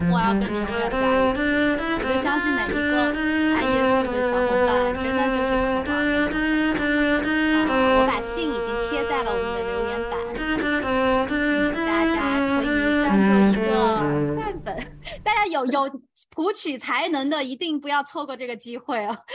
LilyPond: \new Staff \with { instrumentName = "cello" } { \time 4/4 \tempo 4 = 133 f8 g8 gis8 ais8 c'4 d'4 | e'8 c'8 f'4 d'4 dis'4 | c'4 b2 c'4~ | c'4 d'4 dis'4 d'4 |
dis'4 c'4 ais2~ | ais2. dis'8 d'8 | c'4 d'4 e'4 cis'4 | d'4 g4 a4 d4 | }